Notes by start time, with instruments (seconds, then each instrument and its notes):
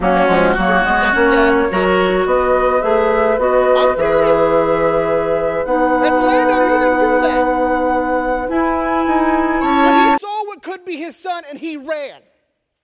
0.00 bassoon F#3, clarinet A#3, oboe C#4, flute F#4
0.26 bassoon F3, clarinet G#3
0.54 bassoon F#3, clarinet A#3, oboe F#4, flute C#5
0.84 bassoon G#3, clarinet B3
1.12 bassoon A#3, clarinet C#4
1.70 bassoon F#3, clarinet F#4, oboe A#4
2.25 bassoon B3, oboe B4, flute D#5
2.80 bassoon A3, clarinet G#4, flute E5
3.38 bassoon B3, clarinet F#4, flute D#5
3.96 bassoon E3, clarinet G#4, flute E5
5.65 bassoon B3, clarinet D#4, flute F#5
8.48 clarinet E4, bassoon E4, flute G#5
9.06 bassoon D#4
9.60 bassoon C#4, oboe C#5, flute A5